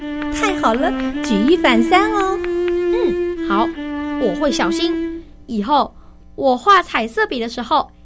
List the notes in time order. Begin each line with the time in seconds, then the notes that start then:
0.00 D4
0.76 C4
1.13 D4
1.53 E4
2.26 F4
3.36 E4
3.75 D4
4.47 E4